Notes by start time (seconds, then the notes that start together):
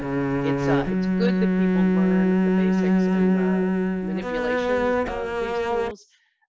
0.00 C#3
0.85 F#3
4.22 B3
5.07 A#3